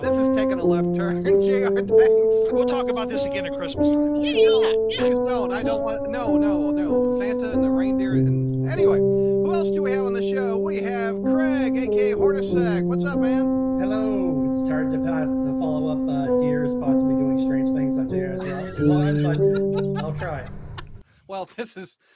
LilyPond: \new Staff \with { instrumentName = "tuba" } { \time 4/4 \tempo 4 = 96 c'4 f4 g4 a4 | b4 cis'4 d'4 a4 | b4 cis'4 d'4 b4 | c'4 c4 g2~ |
g2 c'4 gis8 g8 | f4 c'2.~ | c'2 b4 c'4~ | c'4 fis4 d4 g4 | }